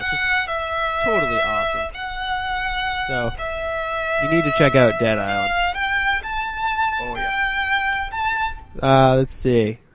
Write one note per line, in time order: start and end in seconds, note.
0.00 0.47 F#5
0.47 1.90 E5
1.94 3.37 F#5
3.38 5.27 E5
5.27 5.74 F5
5.74 6.22 G5
6.23 7.15 A5
7.15 8.10 G5
8.11 8.59 A5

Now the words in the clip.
It's just totally awesome. So you need to check out Dead Island. Oh yeah. Uh, let's see.